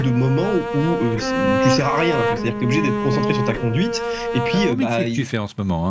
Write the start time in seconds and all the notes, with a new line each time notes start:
0.00 A#3
1.20 C4
1.80 A#3
2.36 G#3
3.56 A#3